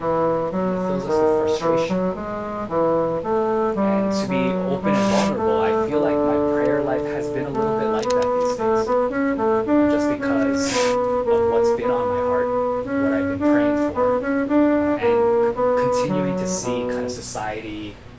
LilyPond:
\new Staff \with { instrumentName = "bassoon" } { \time 4/4 \tempo 4 = 112 e4 fis4 dis4 e8 fis8 | gis4 e4 a4 g4 | fis4 g4 a4 d4~ | d2 a4 b4 |
a8 b8 cis'8 a8 d'4 cis'4 | b4 ais4 b2 | cis'4 d'4 b8 cis'8 d'4 | ais4 b4 fis4 b,4 | }